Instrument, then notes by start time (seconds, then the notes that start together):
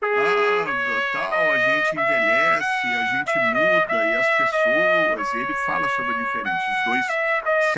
trumpet
0.02 G#4
0.65 C#5
1.30 D#5
1.96 E5
2.60 F#5
3.26 E5
3.53 D#5
3.88 E5
4.52 D#5
5.17 C#5
6.44 F#5
7.09 E5
7.45 D#5